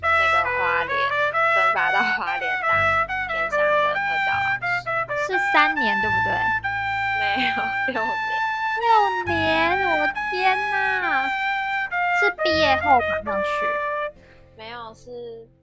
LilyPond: \new Staff \with { instrumentName = "trumpet" } { \time 4/4 \tempo 4 = 136 e''4 b'4 cis''8 d''8 e''4 | fis''4 g''8 fis''8 e''4 fis''8 e''8 | d''4 g''4. f''8 e''8 d''8 | g''4 a''2 g''4~ |
g''2 a''2 | ais''4 gis''4 g''4 gis''4~ | gis''4 g''2 f''4 | dis''4 f''8 dis''8 d''2 | }